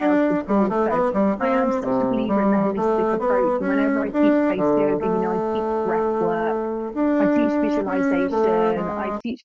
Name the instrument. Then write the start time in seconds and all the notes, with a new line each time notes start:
bassoon
0.00 D4
0.47 G3
0.69 A3
0.89 B3
1.13 G3
1.39 C4
1.82 C3
2.27 G3
2.76 A3
3.18 B3
3.60 C#4
4.12 D4
4.56 D3
4.99 A3
6.93 D4
7.85 C#4
8.30 A3
8.74 G#3